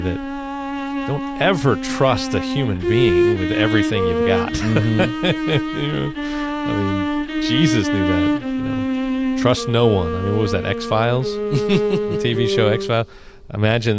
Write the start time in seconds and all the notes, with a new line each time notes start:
0.00 C#4
1.65 C4
2.82 F4
3.35 D#4
3.93 A#3
4.46 D#4
6.15 D4
7.28 D#4
7.82 D4
8.41 C4
9.55 A#3
11.20 G#3
12.33 G3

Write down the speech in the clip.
that don't ever trust a human being with everything you've got. Mm-hmm. you know, I mean, Jesus knew that. You know, trust no one. I mean, what was that? X Files, the TV show X Files. Imagine